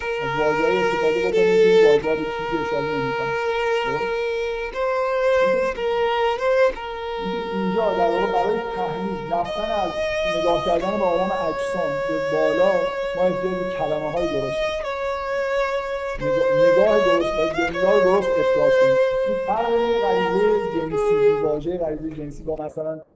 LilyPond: \new Staff \with { instrumentName = "violin" } { \time 4/4 \tempo 4 = 89 ais'2 a'4 ais'4~ | ais'2. c''4~ | c''8 ais'4 c''8 ais'2~ | ais'2 dis''2 |
cis''1~ | cis''4 dis''4 cis''2 | c''4 cis''8 dis''8 f''16 cis''8. c''4~ | c''4 ais'2 gis'4 | }